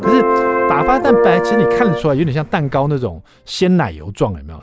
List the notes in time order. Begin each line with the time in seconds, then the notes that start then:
0.00 A3 C4 F4 C5
1.04 A#3 D5